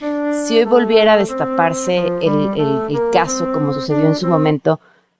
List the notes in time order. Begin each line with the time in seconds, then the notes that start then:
0.01 D4
0.63 A3
1.27 C4
1.95 F3
2.24 G3
2.57 A3
2.92 A#3
3.24 C4
3.88 D4
4.22 C4